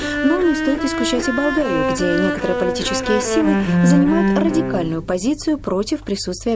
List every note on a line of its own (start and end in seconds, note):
0.00 0.41 D4
0.41 0.78 D#4
0.78 1.18 E4
1.22 1.61 F4
1.61 1.98 C4
1.98 2.38 D4
2.39 2.80 B3
2.85 3.04 C4
3.04 3.24 B3
3.24 3.44 A3
3.44 3.64 G3
3.66 4.06 F3
4.06 4.47 G3
4.47 4.88 C3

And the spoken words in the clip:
Но не стоит исключать и Болгарию, где некоторые политические силы занимают радикальную позицию против присутствия